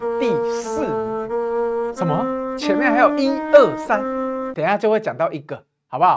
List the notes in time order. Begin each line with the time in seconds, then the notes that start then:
0.00 A#3
0.63 A3
1.28 A#3
1.96 C4
2.61 D4
3.23 D#4
3.90 C4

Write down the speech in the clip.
第四名。什么？前面还有一二三，等一下就会讲到一个，好不好？